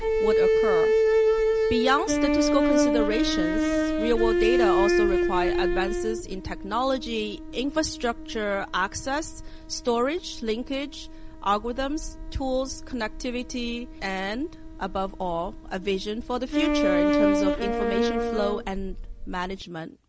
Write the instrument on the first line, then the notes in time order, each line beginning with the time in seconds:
viola
0.00 A4
2.06 D4
3.10 D#4
4.16 F4
6.19 D#4
16.52 D4
17.58 A#3